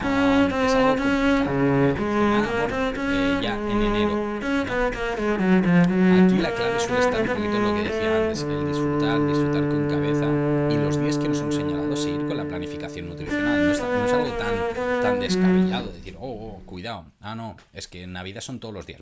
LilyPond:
\new Staff \with { instrumentName = "cello" } { \time 4/4 \tempo 4 = 122 cis'4 c'4 cis'4 cis4 | gis4 ais8 c'8 cis'4 gis4~ | gis4 cis'8 b8 ais8 gis8 fis8 f8 | fis4 ais4 b8 a16 b16 gis4 |
a4 d2.~ | d1~ | d2. d'4 | b4 ais4 b4 fis4 | }